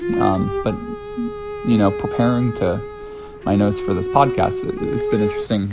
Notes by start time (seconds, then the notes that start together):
0.00 F4
0.35 G4
0.67 G#4
3.42 F#4
4.76 G#4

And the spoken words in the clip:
Um, but you know, preparing to my notes for this podcast, it, has been interesting.